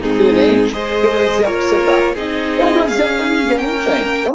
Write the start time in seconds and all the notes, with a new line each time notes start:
0.00 G#2 C4 D#4 G#4
0.72 G#3 G#4 C5 D#5
1.40 A#3 A#4 C#5
1.46 F4
2.13 C4 D#4 G#4 D#5
2.85 C#4 F5
3.57 A#3 A#4 G5